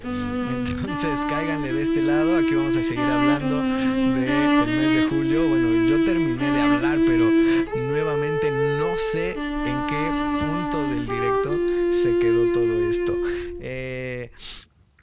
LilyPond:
\new Staff \with { instrumentName = "viola" } { \time 4/4 \tempo 4 = 141 b2 d'2 | e'2. d'4 | c'2 d'4 dis'4 | e'2. d'4 |
e'2 a'2~ | a'2 d'2~ | d'2 g'4 f'4~ | f'1 | }